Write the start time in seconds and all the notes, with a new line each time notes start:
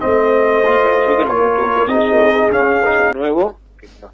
0.00 A3 C4 C5 D#5
0.65 F4
1.27 A#3 A#4 C#5
1.86 C4 D#4 G#4 D#5
2.51 C#4 F5
2.84 D#4